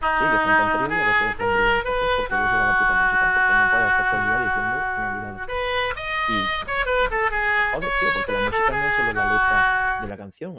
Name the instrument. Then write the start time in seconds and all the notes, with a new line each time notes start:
oboe
0.01 D#4
0.89 G#4
1.39 A#4
1.84 B4
2.29 F#4
5.48 B4
5.96 D#5
6.67 C#5
6.85 B4
7.11 A4
7.30 G#4
7.81 C#5
8.27 B4
8.51 A4
8.71 G#4
9.14 F#4